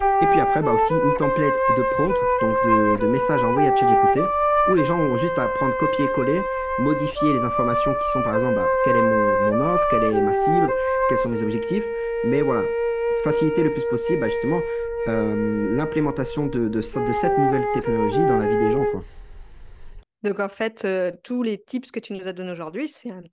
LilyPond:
\new Staff \with { instrumentName = "flute" } { \time 4/4 \tempo 4 = 101 g'4 a'8 b'8 c''4. b'8 | c''4 b'4 g'4 d''4 | c''1 | d''2 c''2 |
d''4 g'4 c''4 ais'4~ | ais'1~ | ais'1~ | ais'8 gis'8 g'8 gis'8 ais'8 g'8 gis'4 | }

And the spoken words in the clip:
et puis après, bah aussi une template de prompt, donc de, de messages envoyés à ChatGPT, où les gens ont juste à prendre copier-coller, modifier les informations qui sont, par exemple, bah, quelle est mon, mon offre, quelle est ma cible, quels sont mes objectifs. Mais voilà, faciliter le plus possible, bah, justement, euh, l'implémentation de, de, de, cette nouvelle technologie dans la vie des gens, quoi. Donc, en fait, euh, tous les tips que tu nous as donnés aujourd'hui, c'est un